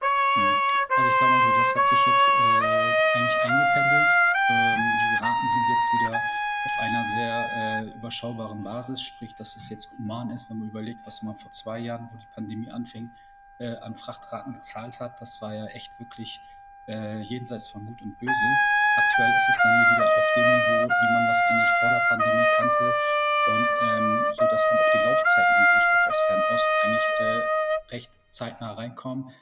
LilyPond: \new Staff \with { instrumentName = "trumpet" } { \time 4/4 \tempo 4 = 69 cis''4 c''4 cis''4 dis''4 | f''4 g''8 gis''8 ais''4 gis''4~ | gis''4 g''2.~ | g''1~ |
g''1~ | g''4 gis''4 g''8 f''8 dis''4 | f''4. dis''8 d''2 | dis''4 f''4 dis''2 | }